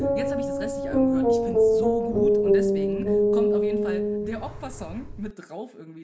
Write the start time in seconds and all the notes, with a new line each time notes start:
0.00 C#4
0.93 C4
1.23 A#3
1.53 A3
1.82 A#3
2.14 G#3
2.44 G3
3.04 G#3